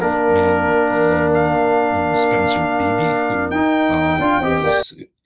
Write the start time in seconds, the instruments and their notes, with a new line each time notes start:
0.00 tuba A#3, trombone D4, trumpet A#4, horn A#4
1.34 trumpet F5
3.50 tuba D#4, trombone D#4, trumpet G5
4.18 tuba D4, trombone F4
4.39 tuba C4, trombone G4, horn D#5
4.63 tuba A#3, horn D5